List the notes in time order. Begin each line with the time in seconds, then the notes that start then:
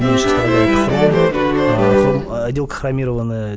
0.00 C4 G4 E5
0.24 B3 D4
0.43 A3 E4 C5
0.66 G3 B4
0.89 F#3 A3 A4 D5
1.10 E3 G4 C5
1.30 D3 D4 F#4 B4
1.57 C5
1.76 G3 G4 B4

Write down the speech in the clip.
меньше страдает хром, а, хром, отделка хромированная